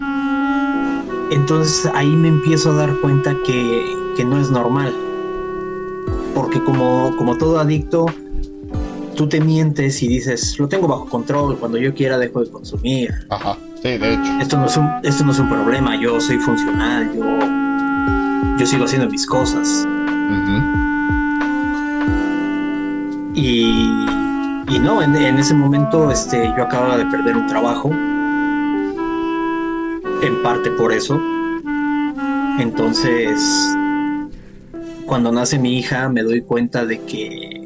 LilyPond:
\new Staff \with { instrumentName = "clarinet" } { \time 4/4 \tempo 4 = 56 cis'4 fis'2.~ | fis'2 e'4 d'4~ | d'1~ | d'4 cis'8 b8 cis'4 d'4 |
cis'2 d'2~ | d'2 cis'4 d'4 | a8 b8 cis'4 d'4 e'4 | fis'4 e'8 d'8 cis'8 d'16 e'16 d'4 | }